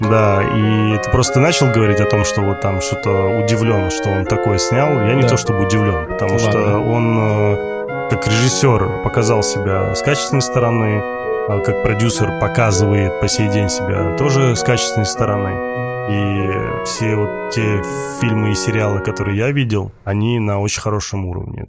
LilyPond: <<
  \new Staff \with { instrumentName = "trumpet" } { \time 4/4 \tempo 4 = 99 cis''4. dis''8 f''4 dis''4 | f''2 g''4 f''4~ | f''4 d''4 dis''4 fis''4~ | fis''4 f''4 fis''2 |
e''4 dis''2 e''4 | g''4 fis''2 e''4 | fis''4 dis''2 cis''4 | b'2 ais'2 | }
  \new Staff \with { instrumentName = "horn" } { \time 4/4 gis'4 ais'8 c''8 cis''4 c''4 | cis''4 d''4 dis''8 cis''8 c''4~ | c''4 ais'2. | b'2 ais'4 b'4 |
cis''4 b'2.~ | b'4 c''4 b'2 | cis''4 b'2 ais'4 | gis'2 fis'2 | }
  \new Staff \with { instrumentName = "trombone" } { \time 4/4 f'4 fis'4 gis'2~ | gis'4 ais'2 a'4~ | a'4 f'4 ais4 dis'4~ | dis'4 cis'2. |
fis'2. b4 | e'2 dis'4 gis'4 | fis'2.~ fis'8 e'8 | dis'4 cis'2. | }
  \new Staff \with { instrumentName = "tuba" } { \time 4/4 cis'4 fis4 cis'4 gis4 | cis'4 ais4 dis'4 f'4 | f4 ais4 fis8 f8 dis4 | gis4 cis4 fis4 gis4 |
ais4 b4. a8 g8 fis8 | e4 a4 b4 e4 | ais4 b4 b,4 fis4 | gis8 fis8 f8 cis8 fis2 | }
>>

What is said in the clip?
Да, и ты просто начал говорить о том, что вот там что-то удивлен, что он такое снял. Я не Да. то чтобы удивлен, потому Ладно. что он э, как режиссер показал себя с качественной стороны, а как продюсер показывает по сей день себя тоже с качественной стороны. И все вот те фильмы и сериалы, которые я видел, они на очень хорошем уровне.